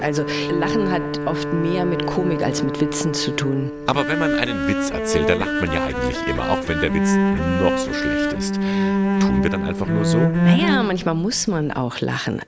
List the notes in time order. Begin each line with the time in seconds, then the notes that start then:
0.00 D3
3.95 D4
4.46 C#4
4.91 A3
5.43 D4
5.66 C4
5.91 B3
6.13 E4
6.39 C4
6.67 D4
6.88 G3
7.38 C4
7.89 D4
8.35 G3
9.86 E3
10.34 F3
10.58 G3